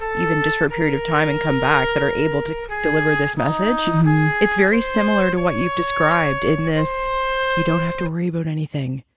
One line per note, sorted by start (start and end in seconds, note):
0.00 0.67 A4
0.70 2.68 A#4
2.68 3.36 G#4
3.36 4.04 D#4
4.04 4.71 G#4
4.71 5.36 C5
5.36 6.70 C#5
6.75 8.09 C5